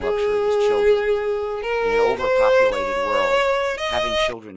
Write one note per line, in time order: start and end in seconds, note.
0.01 1.62 G#4
1.62 2.16 A#4
2.18 2.72 C5
2.72 3.77 C#5
3.77 4.31 D#5